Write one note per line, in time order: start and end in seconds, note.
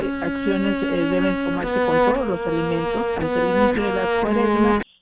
0.00 1.61 C#4
1.63 2.15 B3
2.15 3.21 A#3
3.21 3.75 B3
3.77 4.26 A#3
4.26 4.80 G#3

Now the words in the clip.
acciones eh, deben tomarse con todos los alimentos ante el inicio de la cuaresma,